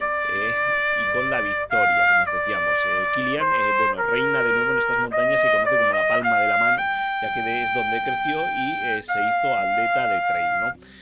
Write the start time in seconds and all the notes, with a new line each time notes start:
0.00 D5
1.70 F5
2.26 D5
3.39 C5
3.97 A#4
5.11 D#5
5.65 D5
5.93 D#5
6.23 F5
6.77 G5
9.08 F5